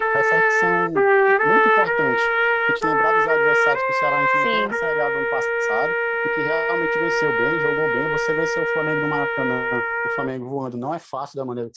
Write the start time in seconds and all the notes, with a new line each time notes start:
0.00 A4
0.95 G4
1.38 A4
1.86 A#4
2.81 A4
3.27 A#4
3.74 C5
4.70 A#4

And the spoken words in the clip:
reflexão muito importante. A gente lembrar dos adversários que o Ceará enfrentou Sim. na Série A do ano passado e que realmente venceu bem, jogou bem. Você venceu o Flamengo no Maracanã, o Flamengo voando, não é fácil da maneira que